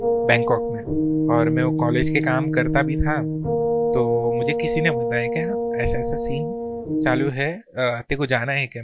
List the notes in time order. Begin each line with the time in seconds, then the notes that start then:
0.00 A#3
0.86 D#3
3.44 A#3
6.85 D#3